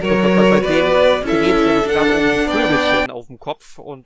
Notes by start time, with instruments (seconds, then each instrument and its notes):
0.00 cello F#3, viola F#4, violin A#4 C#5
0.61 cello B3, violin B4 D5
1.22 cello C#4, viola E4, violin A4 E5
1.83 viola D4, cello D4, violin F#5
2.45 cello B3, violin D5 G5